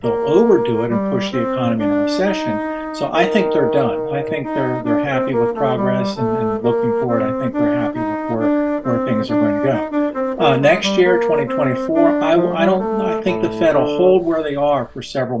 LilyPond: \new Staff \with { instrumentName = "bassoon" } { \time 4/4 \tempo 4 = 136 ais2 g4 c'4 | d'4 dis'2 dis4~ | dis2 dis'4 d'8 c'8 | ais8 a8 g4 a4 ais4 |
c'4 d'4 dis'4 d'4 | c'4 d'4 dis'8 d'8 c'8 ais8 | gis8 g8 ais4 c'4 d'4 | f8 g8 a4 a,4 d4 | }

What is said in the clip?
they'll overdo it and push the economy in a recession. So I think they're done. I think they're they're happy with progress and, and looking forward. I think they're happy with where where things are going to go. Uh, next year, 2024, I, I don't I think the Fed will hold where they are for several